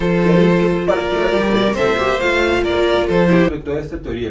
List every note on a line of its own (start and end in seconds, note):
0.00 0.87 F3
0.00 1.29 F4
0.00 0.86 A4
0.00 0.87 C5
0.87 1.11 A#3
0.87 1.54 A#4
0.87 1.75 D5
1.12 1.31 A3
1.31 1.74 G3
1.31 1.53 G4
1.55 1.77 A#4
1.55 1.74 D5
1.74 1.96 C4
1.74 1.98 A4
1.74 2.61 C5
1.74 2.19 E5
1.96 2.18 A#3
1.96 2.20 G4
2.19 2.64 A3
2.19 3.28 F4
2.19 2.63 F5
2.63 3.08 A#3
2.63 3.06 A#4
2.63 3.07 D5
3.06 3.49 F3
3.06 3.28 A4
3.06 3.49 C5
3.28 3.49 E4
3.28 3.49 G4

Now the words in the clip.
que hay que partir la diferencia de estos, mientras que dentro de toda esta teoría